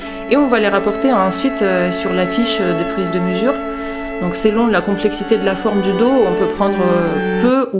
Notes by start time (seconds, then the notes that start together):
0.00 A3 C#4 A4 E5
4.70 D4 F#5
5.20 C#4
5.60 B3 G4
6.08 A3 A4
6.57 G3 G4 G5
7.04 F#3 A4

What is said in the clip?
et on va les rapporter ensuite euh, sur la fiche des prises de mesure. Donc selon la complexité de la forme du dos, on peut prendre euh, peu ou